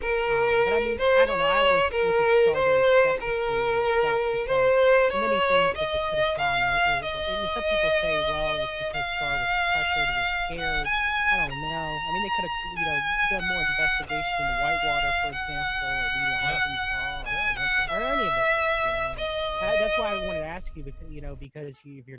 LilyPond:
\new Staff \with { instrumentName = "violin" } { \time 4/4 \tempo 4 = 94 ais'4. c''8 cis''4 ais'4 | c''4 ais'2 c''4 | cis''4 dis''4 f''4 dis''4~ | dis''2 f''2~ |
f''8 fis''8 gis''4 ais''2 | gis''4 fis''4 f''2 | fis''2. gis''8 fis''8 | e''2 dis''2 | }